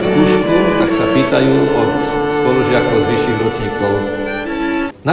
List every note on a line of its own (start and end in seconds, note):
0.00 0.41 F#3
0.00 0.42 F#4
0.00 0.45 A4
0.00 0.88 D5
0.41 0.86 G#3
0.41 1.30 E4
0.41 0.88 B4
0.88 1.34 A3
0.88 4.91 A4
0.88 1.33 C#5
1.30 3.59 D3
1.30 4.44 D4
1.30 4.25 F#5
3.60 4.47 D4
4.25 4.45 G5
4.44 4.91 C#4
4.44 4.89 E4
4.44 4.90 A5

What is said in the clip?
skúšku, tak sa pýtajú od spolužiakov z vyšších ročníkov, na